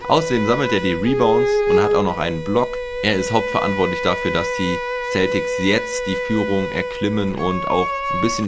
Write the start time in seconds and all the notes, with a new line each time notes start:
0.00 B4
1.04 G#4
2.08 B4
7.38 C#5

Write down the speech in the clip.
Außerdem sammelt er die Rebounds und hat auch noch einen Block. Er ist hauptverantwortlich dafür, dass die Celtics jetzt die Führung erklimmen und auch ein bisschen